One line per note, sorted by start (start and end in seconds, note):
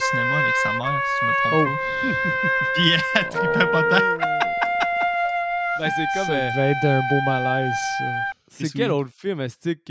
0.00 0.82 C5
0.83 1.65 C#5
1.65 3.31 C5
3.34 4.18 A#4
4.19 5.82 F5
5.82 8.32 G5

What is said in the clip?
cinéma avec sa mère, si je me trompe Oh. pas. Puis elle tripait pas tant. Ben, c'est comme. ça euh, devait être un beau malaise, ça. C'est quel autre film, Stick?